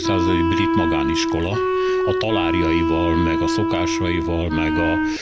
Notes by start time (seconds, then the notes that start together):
0.00 E4
1.50 F#4
2.25 E4
4.46 D#4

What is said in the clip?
századi brit magániskola, a talárjaival, meg a szokásaival, meg a,